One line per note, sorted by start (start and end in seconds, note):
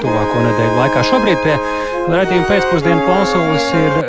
0.00 2.17 G#3
0.00 1.86 D#4
0.00 2.16 C5
0.00 2.20 G#5
1.89 2.20 F4
2.16 2.80 D#4
2.16 2.78 F#4
2.16 2.47 A#4
2.16 2.81 F#5
2.48 2.79 C5
2.78 3.11 C#4
2.78 3.40 G#4
2.78 3.73 C#5
2.78 4.01 F5
3.13 3.42 C4
3.41 3.73 A#3
3.41 4.01 C#4
3.73 4.01 G#3
3.73 4.01 C5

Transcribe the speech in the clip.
tuvāko nedēļu laikā. Šobrīd pie redzījuma pēcpusdienu klausulas ir